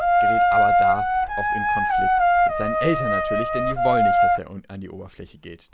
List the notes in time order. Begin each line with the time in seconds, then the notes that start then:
0.00 F5
0.94 F#5
1.28 G#5
1.90 F#5
2.19 F5
2.48 D#5
3.75 F5